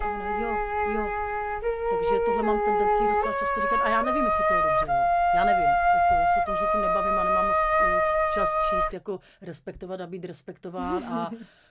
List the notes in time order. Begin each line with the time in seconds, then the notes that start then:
0.00 G#4
1.61 A#4
2.42 G#4
3.22 C#5
4.03 D#5
4.87 F5
6.45 D#5